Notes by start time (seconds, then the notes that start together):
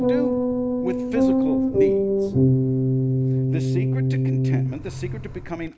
0.00 B3
1.14 C4
1.73 G3
2.34 C3